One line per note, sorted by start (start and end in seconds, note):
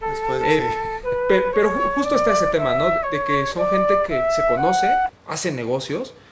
0.01 1.02 A4
1.03 1.52 B4
1.52 2.03 C#5
2.03 2.54 D5
2.57 3.02 E5
3.02 3.53 C#5
3.57 4.08 D5
4.10 4.56 E5
4.56 5.07 F#5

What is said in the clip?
Después, Eh, sí. Pero, pero ju- justo está ese tema, ¿no? De que son gente que se conoce, hace negocios.